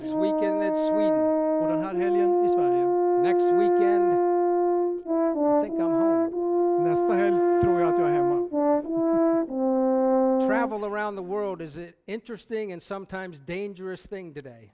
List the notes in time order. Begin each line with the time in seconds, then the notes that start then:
0.00 D#4
1.91 F4
5.05 E4
5.34 D4
5.68 E4
6.31 F4
8.51 D4
8.84 E4
9.48 C4